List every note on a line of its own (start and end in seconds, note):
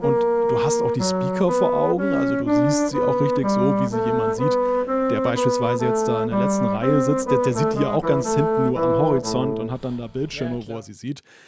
0.00 0.97 A#3
0.98 1.46 F#3
1.46 1.94 B3
1.97 2.45 C#4
2.45 2.92 D4
2.92 3.40 B3
3.42 3.90 G3
3.90 4.37 A3
4.37 4.85 B3
4.86 5.34 C4
5.34 5.78 B3
5.78 6.27 A3
6.31 6.79 G3
6.80 7.25 C4
7.25 7.49 B3
7.55 7.74 A3
7.74 7.98 G#3
8.02 8.23 E3
8.23 8.71 A3
8.75 9.21 E3
9.21 9.69 A2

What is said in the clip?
und du hast auch die Speaker vor Augen, also du siehst sie auch richtig so, wie sie jemand sieht, der beispielsweise jetzt da in der letzten Reihe sitzt. Der, der sieht die ja auch ganz hinten nur am Horizont und hat dann da Bildschirme, ja, wo er sie sieht.